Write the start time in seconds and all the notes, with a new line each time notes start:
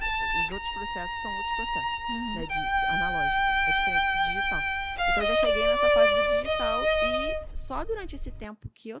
0.00 A5
0.51 A#5
2.48 G5
4.97 F5
5.20 D#5
5.44 D5
6.44 D#5